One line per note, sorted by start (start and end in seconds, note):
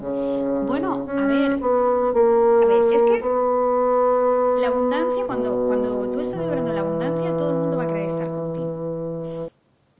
0.00 1.05 C#3
1.05 1.57 C#4
1.60 2.13 B3
2.13 3.18 A#3
3.20 5.28 B3
5.28 6.33 B2
6.33 9.48 E3